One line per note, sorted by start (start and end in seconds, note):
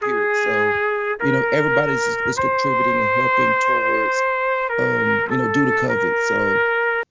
0.01 1.19 G#4
1.20 2.36 A#4
2.36 4.68 C5
4.68 5.27 A#4
5.29 5.88 A4
5.88 7.03 A#4